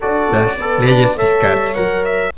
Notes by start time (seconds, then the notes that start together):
0.00 D4 F#4 A4 D5
0.33 C#4
0.57 B3 A4 B4
0.88 D4
1.15 A3 A4 C#5 E5
1.44 G3
1.74 F#3 A#4 F#5
2.04 E5